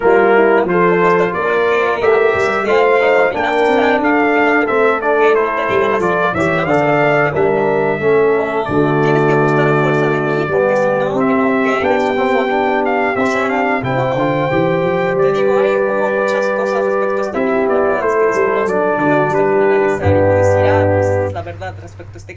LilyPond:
<<
  \new Staff \with { instrumentName = "trumpet" } { \time 4/4 \tempo 4 = 90 ais'4 c''4 d''4 e''4 | f''4 g''4 f''4 e''8 d''8 | c''4 d''8 e''8 f''4 e''4~ | e''4 d''2.~ |
d''8. e''4 g''4. f''8 e''16~ | e''16 f''8 g''2 d''4~ d''16~ | d''2 e''8 d''8 c''4 | d''4 b'4 g'2 | }
  \new Staff \with { instrumentName = "horn" } { \time 4/4 f'8 e'8 a'4 ais'2 | c''4 ais'4 a'2~ | a'4. cis''8 d''4 ais'4 | a'4 fis'2~ fis'8. g'16~ |
g'1~ | g'8. c''2~ c''16 b'4~ | b'2 g'4 a'4~ | a'8 fis'8 g'4 d'2 | }
  \new Staff \with { instrumentName = "trombone" } { \time 4/4 ais4 f'2 g'4 | f'8 dis'8 d'2 c'8 d'8 | e'4 f'8 g'8 a'4 d'4 | cis'4 a2~ a8. b16~ |
b8. c'4 d'8 c'8 d'4 c'16~ | c'16 d'8 e'8 f'8 g'2~ g'16~ | g'2 e'2 | d'2 b2 | }
  \new Staff \with { instrumentName = "tuba" } { \time 4/4 g4 f4 ais4 a8 g8 | a4 ais8 c'8 d'4 a4~ | a8 g8 f8 e8 d4 g4 | a4 d2~ d8. g16~ |
g8. c'4 b2 c'16~ | c'8. c8 d8 e8 f8 g4~ g16~ | g2 c'8 b8 a8 g8 | fis8 d8 g4 g,2 | }
>>